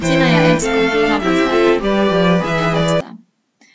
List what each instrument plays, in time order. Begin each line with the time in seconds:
0.01 cello E3, viola E4, violin C5 G5
0.28 viola D4, violin B4
0.60 cello A3, viola C4, violin A4 F5
0.92 viola D4
1.19 cello C4, viola E4, violin G4 E5
1.49 viola F4, violin A4
1.79 cello G3, viola G4, violin B4 D5
2.10 cello F3
2.39 cello E3, viola G#4, violin E5
2.74 violin D5